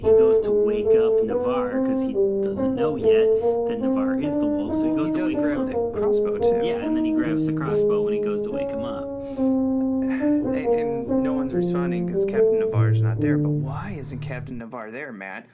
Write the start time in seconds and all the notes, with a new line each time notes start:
0.03 A3
0.42 G#3
0.84 A3
1.29 B3
1.71 C4
2.13 G3
2.56 C4
2.77 A#3
3.02 A3
3.40 A#3
3.80 C4
4.23 D4
4.68 D#4
5.33 D4
5.56 C4
5.73 A#3
5.95 G#3
6.39 A#3
6.81 D#4
7.22 D#3
7.65 G#3
8.51 C#4
9.36 C4
10.20 D4
10.44 C4
10.63 A#3
11.08 C4
11.52 F3
12.13 G3
12.33 A3
12.73 A2
13.18 D3